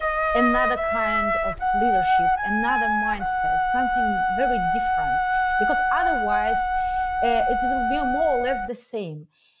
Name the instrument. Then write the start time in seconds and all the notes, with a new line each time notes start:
flute
0.00 D#5
0.75 E5
1.59 F#5
2.36 G#5
3.19 F#5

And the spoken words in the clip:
another kind of leadership, another mindset, something very different, because otherwise uh, it will be more or less the same